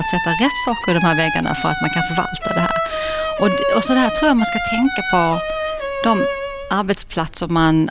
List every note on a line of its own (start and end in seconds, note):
0.00 0.44 A5
0.44 0.68 B5
0.71 0.82 A#5
0.82 0.94 B5
0.94 1.43 G#5
1.43 2.40 F#5
2.41 2.89 E5
2.89 3.38 D#5
3.38 3.84 C#5
3.84 4.33 D#5
4.38 4.84 F5
4.84 5.31 F#5
5.31 5.79 D#5
5.79 6.77 C#5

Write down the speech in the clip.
att sätta rätt saker i de här väggarna för att man kan förvalta det här. Och, och så där tror jag man ska tänka på de arbetsplatser man